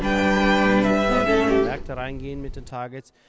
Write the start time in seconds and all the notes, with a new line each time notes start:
0.00 G3 D4 B4 G5
0.83 E5
1.09 B3
1.25 A3 C#4 A4
1.49 G4